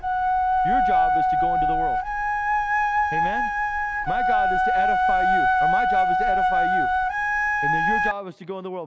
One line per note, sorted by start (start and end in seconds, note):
0.00 2.02 F#5
2.02 4.04 G#5
4.04 7.09 F#5
7.09 8.11 G#5